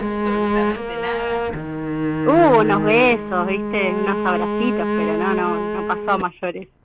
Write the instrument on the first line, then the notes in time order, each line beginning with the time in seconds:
cello
0.00 G#3
0.75 A#3
1.54 D#3
3.08 G#3